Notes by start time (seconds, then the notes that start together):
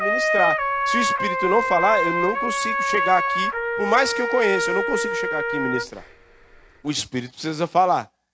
0.00 D#5
0.58 C#5
1.18 C5
2.34 C#5
3.52 A#4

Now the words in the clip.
ministrar. Se o Espírito não falar, eu não consigo chegar aqui por mais que eu conheça, eu não consigo chegar aqui e ministrar. O Espírito precisa falar.